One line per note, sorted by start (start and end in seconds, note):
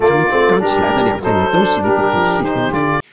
0.00 0.27 A#3
0.00 0.29 A#3
0.00 0.59 F4
0.00 0.61 D5
0.29 0.61 A3
0.29 0.58 C4
0.58 1.20 G3
0.58 1.19 D4
0.58 1.20 G4
0.58 1.21 A#4
1.20 1.81 F#3
1.20 1.52 D#4
1.20 1.80 A4
1.20 1.83 C5
1.52 2.43 D4
1.82 2.13 G3
1.82 3.00 G4
1.82 2.43 A#4
2.13 2.40 F3
2.40 2.70 D#3
2.40 2.73 C5
2.46 2.71 D#4
2.71 3.00 D3
2.71 3.00 F4
2.71 3.00 D5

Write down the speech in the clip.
他们刚起来的两三年都是一个很细分的。